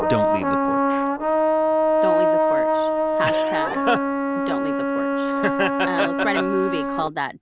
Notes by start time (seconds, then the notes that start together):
0.00 D#4
0.40 C#4
1.20 D#4
3.72 C#4